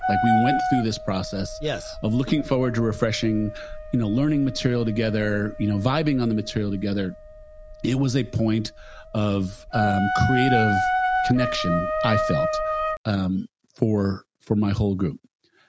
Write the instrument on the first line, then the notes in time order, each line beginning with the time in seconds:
flute
0.00 F#5
0.81 D#5
9.70 F#5
11.35 D#5